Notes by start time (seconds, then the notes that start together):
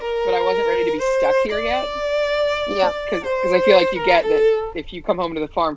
0.00 A#4
0.98 C5
1.49 D5
3.23 C5
3.95 A#4
4.22 A4